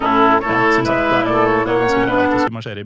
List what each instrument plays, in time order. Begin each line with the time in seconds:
0.00 bassoon A2, clarinet C#4, oboe E4, flute A4
0.40 bassoon A3, clarinet E4, oboe A4, flute C#5
0.84 bassoon G#3, oboe B4, flute E5
1.23 bassoon A3, oboe A4, flute D5
1.45 flute C#5
1.65 bassoon A#3, oboe C#5, flute F#5
1.87 clarinet C#4
2.06 bassoon B3, clarinet D4, oboe B4
2.29 oboe A4